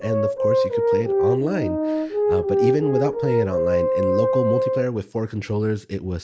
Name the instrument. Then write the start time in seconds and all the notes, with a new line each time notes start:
horn
0.00 C#5
0.36 C5
0.69 A#4
1.04 G4
1.40 D#4
2.10 G#4
2.42 G4
2.77 G#4
3.12 A#4
3.49 C5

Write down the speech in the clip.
And of course, you could play it online. Uh, but even without playing it online, in local multiplayer with four controllers, it was